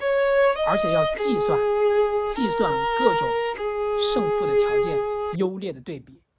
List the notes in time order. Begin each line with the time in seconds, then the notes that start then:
0.00 C#5
0.55 D#5
1.18 G#4
2.35 A#4
3.57 G#4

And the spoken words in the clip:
而且要计算、计算各种胜负的条件、优劣的对比，